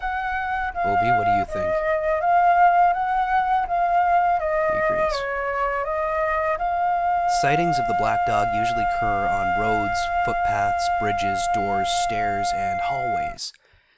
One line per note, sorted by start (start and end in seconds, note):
0.00 0.73 F#5
0.73 1.46 F5
1.48 2.21 D#5
2.21 2.93 F5
2.93 3.66 F#5
3.67 4.39 F5
4.39 5.11 D#5
5.11 5.84 C#5
5.84 6.57 D#5
6.58 13.35 F5